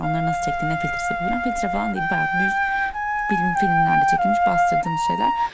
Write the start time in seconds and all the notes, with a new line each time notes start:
0.01 F5
1.94 G5
2.92 G#5
3.55 G5
4.18 F5
4.83 A#5